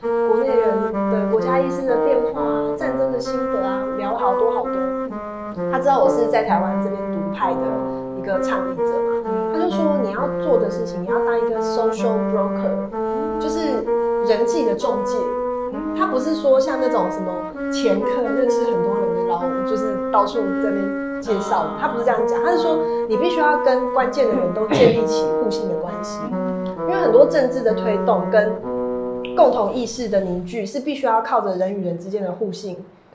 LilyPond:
\new Staff \with { instrumentName = "bassoon" } { \time 4/4 \tempo 4 = 65 ais8 a8 g8 f8 dis8 d8 c8 c'8~ | c'8 b8 c'8 gis8 f8 d8 g4 | c4 c'8 ais8 a8 g8 f4 | ais8 a8 g4 a4 ais4 |
b4 gis4 dis'4 cis'8 b16 cis'16 | ais4 c'4 cis'4 gis4 | ais4 b4 gis4 dis4 | gis8 fis8 e4 fis4 b,4 | }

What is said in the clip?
国内人的国家意识的变化啊，战争的心得啊，聊了好多好多。他知道我是在台湾这边独派的一个倡议者嘛，他就说你要做的事情，你要当一个 social broker，就是人际的中介。他不是说像那种什么前客认识很多人的，然后就是到处这边介绍。他不是这样讲，他是说你必须要跟关键的人都建立起互信的关系，因为很多政治的推动跟共同意识的凝聚是必须要靠着人与人之间的互信